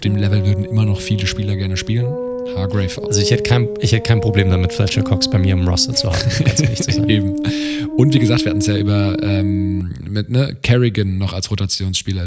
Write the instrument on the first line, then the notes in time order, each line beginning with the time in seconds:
tuba
0.03 F#3
1.97 B3
2.96 G#3
3.93 A#3
4.92 C4
5.89 C#4
6.90 D4
7.86 D#4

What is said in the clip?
dem Level würden immer noch viele Spieler gerne spielen. Hargrave auch. Also ich hätte, kein, ich hätte kein Problem damit, Fletcher Cox bei mir im Roster zu haben, ganz ehrlich zu sein. Eben. Und wie gesagt, wir hatten es ja über ähm, mit ne, Kerrigan noch als Rotationsspieler.